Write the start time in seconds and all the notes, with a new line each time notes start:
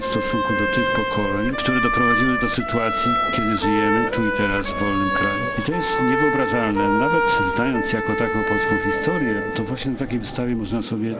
0.00 C5
1.52 D5
2.59 E5
3.61 A4
4.11 B4
4.64 C#5
5.70 A4
6.74 A#4
7.73 A4